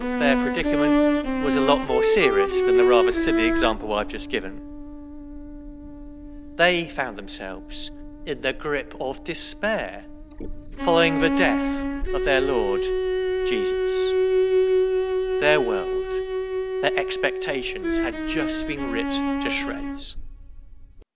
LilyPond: \new Staff \with { instrumentName = "viola" } { \time 4/4 \tempo 4 = 96 b4 d'4 c'4 a'8 g'8 | fis'4 e'4 d'2~ | d'1~ | d'1~ |
d'4~ d'16 cis'2 fis'8.~ | fis'1~ | fis'1~ | fis'8 e'8 dis'4 cis'2 | }